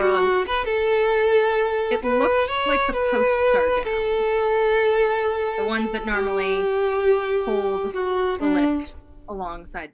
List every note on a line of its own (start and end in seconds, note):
0.00 0.45 F#4
0.46 0.65 B4
0.65 2.01 A4
2.03 2.48 B4
2.48 2.93 C#5
2.93 3.83 B4
3.83 6.11 A4
6.13 7.93 G4
7.93 8.39 F#4
8.39 8.84 D4